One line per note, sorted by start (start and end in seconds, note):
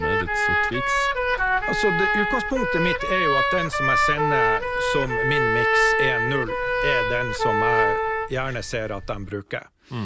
0.00 0.23 A4
0.26 0.72 G#4
0.73 1.15 C#5
1.15 1.38 B4
1.38 1.60 F#4
1.60 2.52 G#4
2.55 2.99 B4
2.99 3.67 C#5
3.71 4.17 D5
4.17 4.60 A4
4.60 5.06 B4
5.08 6.46 A4
6.48 7.39 B4
7.39 8.30 A4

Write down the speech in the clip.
med edits og tweaks? Altså, det, Utgangspunktet mitt er jo at den som jeg sender som min miks 1.0, er den som jeg gjerne ser at de bruker.